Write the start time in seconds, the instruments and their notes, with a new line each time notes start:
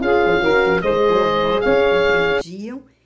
0.00 tuba C#4, horn F4, saxophone G#4, oboe F5
0.40 horn F#4, saxophone A#4
0.81 tuba G#3, horn G#4, saxophone C5, oboe D#5
1.61 tuba C#4, saxophone C#5, oboe F5